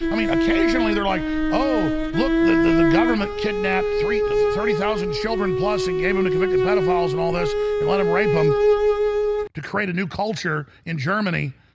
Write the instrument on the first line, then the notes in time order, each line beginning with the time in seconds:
viola
0.00 E4
1.08 D#4
2.12 E4
3.17 G#4
5.29 F#4
7.35 G#4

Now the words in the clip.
I mean, occasionally they're like, oh, look, the, the, the government kidnapped 30,000 children plus and gave them to convicted pedophiles and all this and let them rape them to create a new culture in Germany